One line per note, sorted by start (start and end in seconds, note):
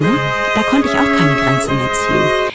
0.00 0.81 G#3
0.00 2.08 G#4
0.00 0.81 C5
0.00 0.84 D#5
0.81 1.65 C#4
0.81 1.65 C#5
0.81 1.66 E5
1.66 2.50 G#3
1.66 2.50 C5
1.66 2.49 D#5
2.08 2.49 F#4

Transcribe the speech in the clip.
Ne? Mhm. Da konnte ich auch keine Grenze mehr ziehen.